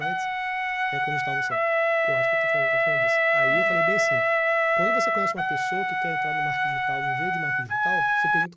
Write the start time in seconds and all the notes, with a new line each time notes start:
0.00 F#5
1.50 E5
5.36 F#5
7.69 G#5